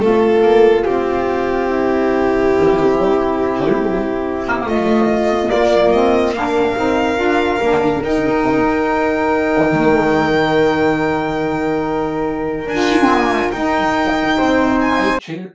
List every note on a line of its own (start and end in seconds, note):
0.00 0.42 A3
0.00 5.46 C4
0.00 1.69 F4
0.00 0.84 A4
0.42 0.84 A#3
0.84 4.65 C4
0.84 4.64 G4
1.69 4.65 E4
4.65 5.49 A3
4.65 6.34 F4
4.65 5.49 D#5
5.46 5.88 A#3
5.46 6.76 A#3
5.46 5.91 D5
5.91 6.35 C4
5.91 6.33 D#5
6.33 6.76 D4
6.33 14.37 A#4
6.33 8.02 F5
6.76 7.17 C4
6.76 7.16 D#4
7.16 7.60 D4
7.16 7.58 F4
7.61 8.02 A#3
7.61 8.02 D4
8.02 12.67 D#4
8.02 9.71 D#4
8.02 12.68 G5
9.71 12.66 D#3
12.66 13.51 D4
12.66 13.53 F4
12.66 13.51 G#5
13.51 14.37 D#4
13.51 15.19 D#4
13.51 14.78 G5
14.37 15.19 C4
14.37 15.19 C5
14.81 15.19 G#5